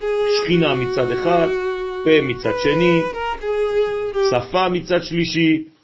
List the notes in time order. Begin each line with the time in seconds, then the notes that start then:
0.00 G#4
0.52 F#4
2.43 B4
3.13 A#4
3.41 G#4
4.13 G4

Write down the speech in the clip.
שכינה מצד אחד, פה מצד שני, שפה מצד שלישי,